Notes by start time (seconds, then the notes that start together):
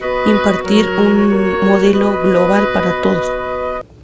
0.00 B3 F#4 B4 D#5
0.63 F#3 A#4 C#5
1.29 A#3 C#5
1.91 B3 B4 D#5